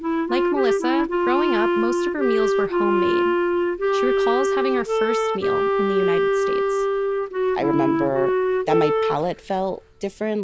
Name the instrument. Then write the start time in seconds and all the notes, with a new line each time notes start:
clarinet
0.00 E4
0.27 F4
0.54 G4
0.79 E4
1.08 F4
2.16 G4
2.69 F4
3.78 G4
4.85 A4
5.39 G4
7.30 F#4
7.58 E4
8.10 F#4
8.64 A4